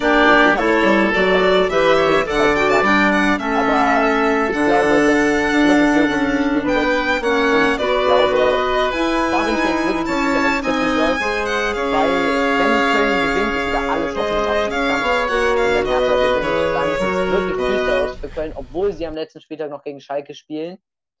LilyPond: <<
  \new Staff \with { instrumentName = "violin" } { \time 4/4 \tempo 4 = 106 d''4 cis''4 d''4 e''4 | fis''8 g''16 a''16 g''8 fis''8 e''2 | fis''2.~ fis''8. g''16~ | g''8. fis''4 d''4 dis''4 gis''16~ |
gis''4.~ gis''16 a''4 gis''4~ gis''16~ | gis''16 fis''8 f''2.~ f''16~ | f''4 dis''4 f''4 fis''8 f''8 | dis''4 cis''2 dis''4 | }
  \new Staff \with { instrumentName = "oboe" } { \time 4/4 g'4 a'2 b'8 cis''8 | d''2 a'2~ | a'2.~ a'8. b'16~ | b'8. cis''4 b'2~ b'16~ |
b'4.~ b'16 cis''4 dis''4 c''16~ | c''8. cis''2.~ cis''16~ | cis''4 c''4 cis''2 | b'2 ais'4 b'4 | }
  \new Staff \with { instrumentName = "clarinet" } { \time 4/4 d'4 e'4 fis'4 g'4 | a'8 fis'8 d'4 cis'2 | d'1~ | d'8. cis'4 fis'2 e'16~ |
e'2~ e'8. dis'4 gis'16~ | gis'1~ | gis'2. fis'4~ | fis'4 gis'4 fis'2 | }
  \new Staff \with { instrumentName = "bassoon" } { \time 4/4 ais4 a8 g8 fis4 e4 | d4 g4 a2 | d4.~ d16 d'4 cis'4 b16~ | b8. ais4 b2 e'16~ |
e'8. dis'4 cis'4 c'4 gis16~ | gis8. cis'2.~ cis'16~ | cis'4 gis4 cis'8 b8 ais4 | b4 e4 fis4 b,4 | }
>>